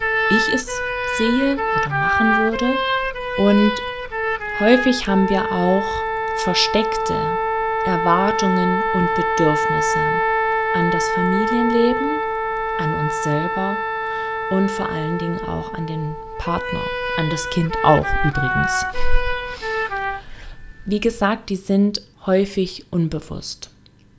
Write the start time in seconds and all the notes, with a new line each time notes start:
0.00 A4
0.67 B4
1.56 A4
1.90 G4
2.52 C5
3.13 B4
4.10 A4
4.39 G#4
5.06 A4
16.44 B4
17.69 A4
18.02 G4
18.32 F#4
18.93 B4
19.61 A4
19.89 G4